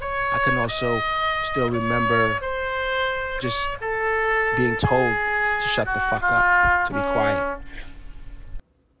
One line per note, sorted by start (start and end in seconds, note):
0.00 0.67 C#5
0.67 1.71 D#5
1.72 2.41 C#5
2.41 3.42 C5
3.42 3.76 C#5
3.81 4.82 A4
4.82 5.85 G#4
5.85 6.19 F#4
6.21 6.90 F4
6.90 7.59 C#4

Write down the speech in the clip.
I can also still remember just being told to shut the fuck up, to be quiet.